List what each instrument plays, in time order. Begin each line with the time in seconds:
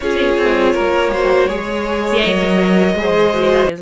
0.00 cello C#4, viola F4, violin G#4 C#5
0.37 cello C4
0.73 cello A#3, violin A#4
1.12 viola F#4, violin C5
1.48 cello G#3, viola G#4, violin C#5
2.22 cello F#3, viola A#4, violin D#5
2.93 cello G#3, viola G#4
3.00 violin C5
3.34 viola F#4